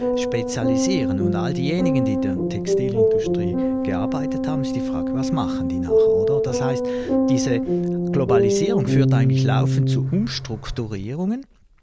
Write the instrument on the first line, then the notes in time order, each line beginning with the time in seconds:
tuba
0.00 B3
0.61 C4
1.18 F3
1.78 C4
2.38 F3
2.66 G3
2.94 A3
3.25 F3
3.52 C4
5.88 A3
6.47 B3
7.08 C4
7.66 F3
8.27 G3
8.86 C3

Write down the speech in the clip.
spezialisieren. Und all diejenigen, die in der Textilindustrie gearbeitet haben, ist die Frage, was machen die nachher, oder? Das heißt, diese Globalisierung führt eigentlich laufend zu Umstrukturierungen